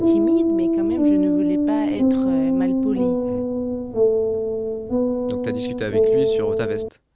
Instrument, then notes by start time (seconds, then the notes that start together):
tuba
0.00 E4
0.97 D4
1.99 C4
2.95 B3
3.93 A3
4.90 B3
5.92 A3